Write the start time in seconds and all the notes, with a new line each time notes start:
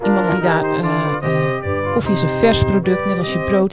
0.00 A#3 D4 F4 A#4
0.40 D#3 D#4 G4
0.62 C5
0.79 D3 F4 A4 D5
1.03 B4
1.21 C3 G4 C5 D#5
1.61 G2 B4 D5
1.84 F4
2.02 C3 D#4 G4 C5
2.81 G3 G4 B4 D5
3.22 C4 C5 D#5